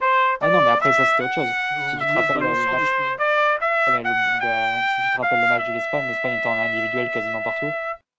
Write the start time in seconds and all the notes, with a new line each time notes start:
0.00 C5
0.41 D5
0.80 E5
1.20 F#5
2.00 E5
2.40 C5
3.18 D5
3.61 E5
4.04 F#5
4.40 G5
5.21 F5
5.58 E5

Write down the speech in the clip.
Ah non, mais après ça c'était autre chose. Si tu te rappelles le match... mais le, si tu te rappelles le match de l'Espagne, l'Espagne était en individuel quasiment partout.